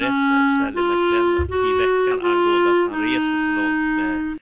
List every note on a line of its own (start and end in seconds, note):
0.00 0.70 C#4
0.73 1.46 F4
1.48 2.20 F#4
2.20 2.90 F4
2.90 4.36 D#4